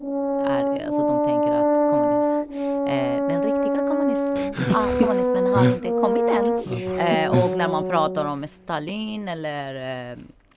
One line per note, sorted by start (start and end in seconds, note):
0.00 0.81 C#4
0.81 2.47 D4
2.47 4.56 C#4
4.58 5.80 B3
5.80 6.64 A#3
6.66 8.32 F#3